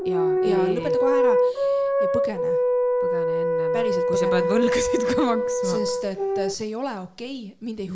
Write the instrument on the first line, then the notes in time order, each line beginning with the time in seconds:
horn
0.00 F#4
0.78 B4
1.54 C#5
2.34 B4
6.16 G4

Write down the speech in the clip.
ja, ja lõpeta kohe ära ja põgene põgene enne, kui põgene. sa pead võlgasid ka maksma. sest et see ei ole okei okay., mind ei mm.